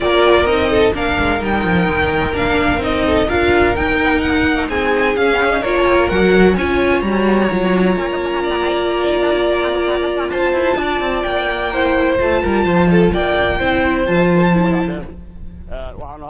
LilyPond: <<
  \new Staff \with { instrumentName = "violin" } { \time 4/4 \tempo 4 = 128 d''4 dis''4 f''4 g''4~ | g''4 f''4 dis''4 f''4 | g''4 fis''4 gis''4 f''4 | cis''4 fis''4 gis''4 ais''4~ |
ais''1~ | ais''2 a''2 | g''2 a''2 | g''2 a''2 | }
  \new Staff \with { instrumentName = "violin" } { \time 4/4 ais'4. a'8 ais'2~ | ais'2~ ais'8 a'8 ais'4~ | ais'2 gis'2 | ais'2 cis''2~ |
cis''2 d''2~ | d''2 c''4 d''4~ | d''4 c''4. ais'8 c''8 a'8 | d''4 c''2. | }
  \new Staff \with { instrumentName = "viola" } { \time 4/4 f'4 dis'4 d'4 dis'4~ | dis'4 d'4 dis'4 f'4 | dis'2. cis'4 | f'4 fis'4 f'4 fis'4 |
f'1~ | f'1~ | f'4 e'4 f'2~ | f'4 e'4 f'4 e'4 | }
  \new Staff \with { instrumentName = "cello" } { \time 4/4 ais4 c'4 ais8 gis8 g8 f8 | dis4 ais4 c'4 d'4 | dis'2 c'4 cis'4 | ais4 fis4 cis'4 g4 |
fis4 ais2.~ | ais2 f'8 e'8 d'8 c'8 | ais2 a8 g8 f4 | ais4 c'4 f2 | }
>>